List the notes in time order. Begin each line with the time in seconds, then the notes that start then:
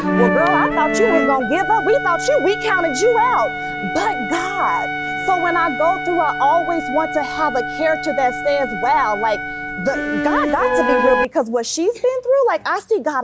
0.00 F#3 D4 A4 D5
0.37 D3
0.70 A3 E5
1.05 C#4
1.38 D3 D4 F#5
9.94 D4
10.58 B3 B4 G#5